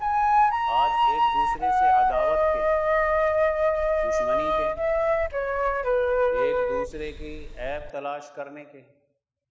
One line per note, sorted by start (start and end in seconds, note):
0.00 0.50 G#5
0.50 1.57 A#5
1.59 2.12 F#5
2.12 4.75 D#5
4.75 5.29 E5
5.31 5.84 C#5
5.84 6.90 B4